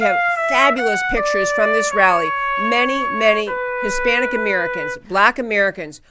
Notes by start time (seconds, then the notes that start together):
0.00 F5
0.36 E5
0.77 F#5
1.16 D5
1.90 C#5
3.47 B4